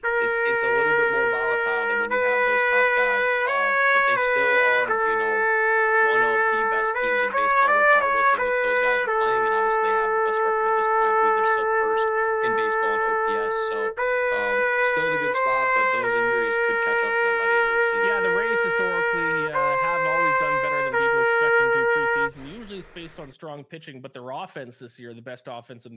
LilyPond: \new Staff \with { instrumentName = "trumpet" } { \time 4/4 \tempo 4 = 86 ais'2. b'4~ | b'4 cis''4 b'4 a'4~ | a'2 b'8 cis''8 d''8 cis''8 | b'4 a'2.~ |
a'1 | b'2 c''4 ais'4~ | ais'1 | c''2 ais'2 | }